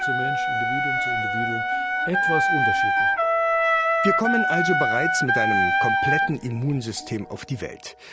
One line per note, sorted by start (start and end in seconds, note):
0.00 2.11 F#5
2.12 3.17 G5
3.17 4.22 E5
4.23 5.27 F#5
5.27 6.32 G5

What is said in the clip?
zu Mensch, Individuum zu Individuum etwas unterschiedlich. Wir kommen also bereits mit einem kompletten Immunsystem auf die Welt.